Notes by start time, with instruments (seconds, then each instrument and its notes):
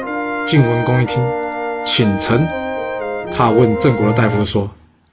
0.00 tuba D4, trombone F4, horn A#4, trumpet F5
0.52 tuba D#4, trombone D#4, trumpet G5
1.03 tuba A#3, trombone D4, trumpet F5
1.98 trombone D#4, tuba D#4, trumpet G5
2.28 tuba D4
2.49 tuba C4, horn C5
2.76 tuba A#3
2.98 tuba G#3, trumpet F5
3.23 tuba F3, horn G#4, trumpet G5
3.36 trumpet G#5
3.46 tuba A#3, horn A#4, trumpet F5
3.73 trombone C4
3.97 tuba A#2, trombone D4
4.22 horn G#4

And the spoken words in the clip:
晋文公一听，请臣，他问郑国的大夫说。